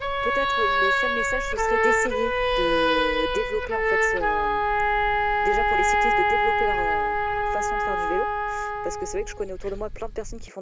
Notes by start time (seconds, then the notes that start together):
0.00 C#5
1.56 A4
2.10 B4
3.70 A4
4.20 G#4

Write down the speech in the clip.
peut-être le seul message, ce serait d'essayer de développer en fait, ce... déjà pour les cyclistes, de développer leur façon de faire du vélo. Parce que c'est vrai que je connais autour de moi plein de personnes qui font